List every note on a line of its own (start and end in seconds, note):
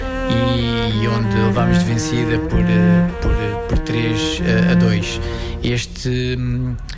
0.00 0.59 C4
0.59 0.90 A#3
0.92 1.23 G#3
1.23 1.54 G3
1.57 1.86 F3
1.86 2.49 D#3
2.52 3.09 F3
3.09 3.72 A#3
3.74 4.36 D#3
4.38 5.00 F3
5.00 5.62 A#2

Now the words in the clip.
e, e onde levámos de vencida por, eh, por, eh, por 3 eh, a 2. Este hum,